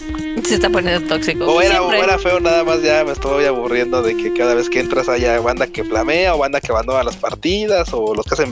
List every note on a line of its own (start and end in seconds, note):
0.00 0.41 D#4
0.41 0.87 F4
0.90 1.33 D#4
1.33 1.79 F4
1.80 2.24 G4
2.24 3.14 F4
3.17 3.62 G4
3.62 5.77 F4
5.77 6.23 E4